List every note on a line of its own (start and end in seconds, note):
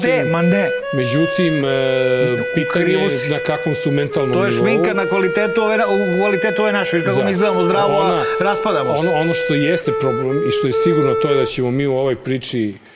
0.00 0.82 B4
0.82 1.64 C#5
1.65 4.09 B4
4.09 4.91 G#4
4.91 5.71 A#4
5.71 7.35 B4
7.35 9.00 A4
9.00 9.82 B4
9.84 10.25 A4
10.27 10.68 G#4
10.69 11.51 A4